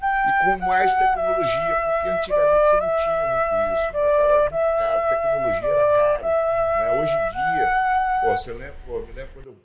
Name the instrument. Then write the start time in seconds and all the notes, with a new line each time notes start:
flute
0.00 G5
0.59 F#5
1.15 E5
2.29 D5
2.80 E5
3.93 D5
4.51 E5
5.62 D5
6.21 E5
7.32 F#5